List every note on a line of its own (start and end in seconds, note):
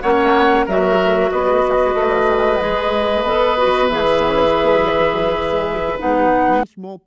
0.00 0.67 A#3
0.00 0.69 C#4
0.00 0.65 C#5
0.00 0.65 F#5
0.65 1.31 F#3
0.65 2.59 F#4
0.65 1.30 A#4
0.65 1.30 E5
1.30 1.94 B3
1.30 6.63 B4
1.30 3.88 D#5
1.94 2.59 A3
2.59 3.22 G#3
2.59 3.24 G#4
3.22 3.87 B3
3.22 3.57 A4
3.57 3.89 F#4
3.89 5.99 E3
3.89 5.98 G#4
3.89 5.98 E5
5.98 6.63 B3
5.98 6.62 D#4
5.98 6.63 F#5